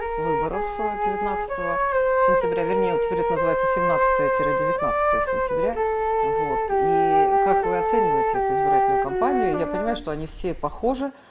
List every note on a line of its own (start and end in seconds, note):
0.00 0.48 A#4
0.52 1.47 G#4
1.48 1.93 C#5
1.93 2.40 C5
2.40 3.35 A#4
3.36 4.78 C5
4.78 5.25 D5
5.26 5.47 C5
5.47 5.71 B4
5.75 6.68 A4
6.68 7.62 G4
7.62 8.33 A4
8.33 9.05 G4
9.06 9.53 F#4
9.53 10.00 D4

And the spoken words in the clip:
выборов 19 сентября, вернее, теперь это называется 17-19 сентября. Вот. И как вы оцениваете эту избирательную кампанию? Я понимаю, что они все похожи,